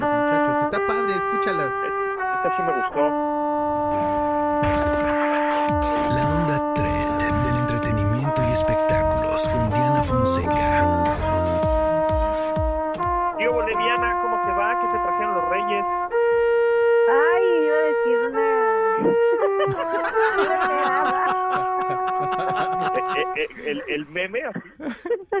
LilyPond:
\new Staff \with { instrumentName = "trombone" } { \time 4/4 \tempo 4 = 82 d'4 g'2 fis'4 | d'1~ | d'2.~ d'16 dis'8.~ | dis'4~ dis'16 d'8 c'8 d'4 dis'8.~ |
dis'4.~ dis'16 f'8 dis'8 f'4~ f'16~ | f'2 ais'2~ | ais'4 a'4 ais'8 g'8 e'8 a'16 g'16 | fis'1 | }